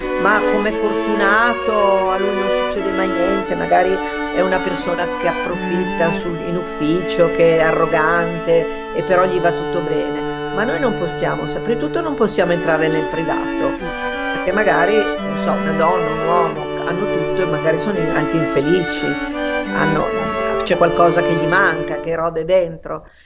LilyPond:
<<
  \new Staff \with { instrumentName = "violin" } { \time 4/4 \tempo 4 = 87 b'4 cis''2 d''4 | e''4 fis''2~ fis''8 g''8 | a''4 e''2.~ | e''4 fis''2.~ |
fis''2 a''2 | g''4 fis''4 e''2 | d''2 e''4 fis''4 | g''8 fis''8 e''4 d''2 | }
  \new Staff \with { instrumentName = "violin" } { \time 4/4 fis'8 gis'8 a'4 cis''4 b'4 | a'2. b'4 | a'1~ | a'1~ |
a'1 | d''2. cis''4 | a'1 | d''8 b'8 cis''4 a'2 | }
  \new Staff \with { instrumentName = "viola" } { \time 4/4 d'4 e'4 fis'2 | e'4 d'2.~ | d'4 cis'2.~ | cis'4 d'2.~ |
d'2 fis'4 e'4 | b'4 a'4 b'4 a'8 g'8 | fis'2 e'4 d'4~ | d'4 a'8 g'8 f'2 | }
  \new Staff \with { instrumentName = "cello" } { \time 4/4 b4 a4 ais4 b4 | cis'4 d'4. cis'8 b4 | fis8 g8 a2.~ | a4 d2.~ |
d2 d'4 cis'4 | b8 cis'8 d'4 g4 a4 | d2 cis'4 d'8 cis'8 | b8 g8 a4 d2 | }
>>